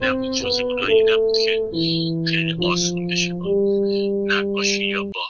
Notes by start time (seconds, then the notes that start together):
0.00 C4
0.42 B3
0.86 A3
1.71 E3
2.59 F3
3.43 G3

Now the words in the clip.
نبود جز اونایی نبود که خیلی آسون بشه با نقاشی یا با